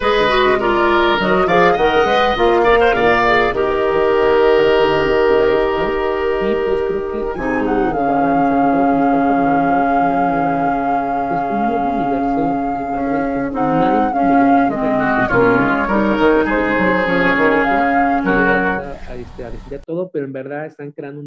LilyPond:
<<
  \new Staff \with { instrumentName = "flute" } { \time 4/4 \tempo 4 = 102 dis''4 d''4 dis''8 f''8 fis''4 | f''2 dis''2~ | dis''1~ | dis''8 gis''8 fis''8 f''2~ f''8~ |
f''1~ | f''2. fis''4 | f''4 dis''4 cis''2 | c''4 cis''4 f''4 ais'4 | }
  \new Staff \with { instrumentName = "oboe" } { \time 4/4 b'4 ais'4. d''8 dis''4~ | dis''8 d''16 c''16 d''4 ais'2~ | ais'1~ | ais'8 gis'2.~ gis'8~ |
gis'1~ | gis'1~ | gis'4. fis'8 f'4 ais'4 | gis'2. fis'4 | }
  \new Staff \with { instrumentName = "clarinet" } { \time 4/4 gis'8 fis'8 f'4 fis'8 gis'8 ais'8 b'8 | f'8 ais'4 gis'8 g'2~ | g'1~ | g'8 dis'4 cis'2~ cis'8~ |
cis'1~ | cis'2. dis'4 | cis'4 c'4 cis'4 dis'4~ | dis'4 cis'2. | }
  \new Staff \with { instrumentName = "bassoon" } { \time 4/4 gis2 fis8 f8 dis8 gis8 | ais4 ais,4 dis2~ | dis1~ | dis8 c4 cis2~ cis8~ |
cis1~ | cis2 cis'4 c'4 | cis'4 gis4 ais8 gis8 g8 dis8 | gis8 fis8 f8 dis8 cis4 fis4 | }
>>